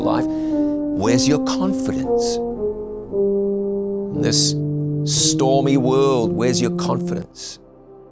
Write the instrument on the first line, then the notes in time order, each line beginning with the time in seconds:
tuba
0.00 D#4
0.50 D4
1.04 C4
2.04 A#3
2.56 G#3
3.11 G3
4.11 D3
5.16 D#3
6.21 F3